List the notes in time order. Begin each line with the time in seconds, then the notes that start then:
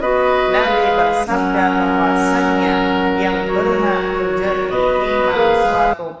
0.00 B3 F#4 B4 D#5
0.62 G#3 G#4 F5
1.26 F#3 C#4 A#4 F#5
3.44 F#4 C#5
4.69 B3 B4 D#5
5.33 A#3 G#4 F5
5.65 G#3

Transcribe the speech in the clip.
Nabi bersabda bahwasanya yang berhak menjadi imam suatu